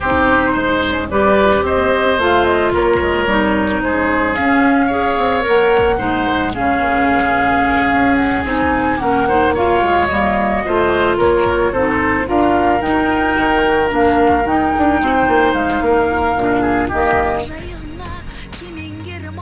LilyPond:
<<
  \new Staff \with { instrumentName = "flute" } { \time 4/4 \tempo 4 = 110 c''2 d''4 dis''4 | f''8 dis''8 cis''2 c''4 | f''2 fis''2 | f''2. fis''8 gis''8~ |
gis''8 fis''4 f''4 dis''4.~ | dis''8 cis''4 c''4 f''4 g''8~ | g''4. f''4 g''4.~ | g''8 f''2~ f''8 dis''4 | }
  \new Staff \with { instrumentName = "oboe" } { \time 4/4 g'4 c''4 b'4 c''4~ | c''4 ais'2 gis'4~ | gis'4 cis''2 c''4 | gis'1~ |
gis'8 ais'8 c''8 cis''2 c''8~ | c''8 ais'4 a'4 ais'4.~ | ais'2.~ ais'8 c''8~ | c''4 ais'4. gis'8 g'4 | }
  \new Staff \with { instrumentName = "clarinet" } { \time 4/4 dis'2 g'2 | f'2 dis'2 | cis'4 gis'4 ais'4 dis'4 | cis'2.~ cis'8 dis'8~ |
dis'8 cis'8 dis'8 f'4 ais4 f'8~ | f'4. dis'4 f'4 dis'8~ | dis'4. d'4 dis'4.~ | dis'2 d'4 ais4 | }
  \new Staff \with { instrumentName = "bassoon" } { \time 4/4 c'4 gis4 g4 c'4 | a4 ais8 gis8 g4 gis4 | cis'4. c'8 ais4 gis4 | cis2~ cis8 cis'4 c'8~ |
c'8 ais4. gis8 g4 a8~ | a8 ais4 c'4 d'4 dis'8~ | dis'8 dis4 ais4 dis'8 d'8 c'8 | ais8 gis8 ais4 ais,4 dis4 | }
>>